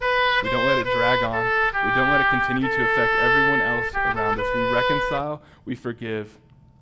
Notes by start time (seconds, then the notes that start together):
0.00 B4
0.43 C5
0.84 B4
1.32 A4
1.73 G4
2.62 A4
3.93 G4
4.14 A4
4.37 B4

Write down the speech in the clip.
We don't let it drag on. We don't let it continue to affect everyone else around us. We reconcile, we forgive,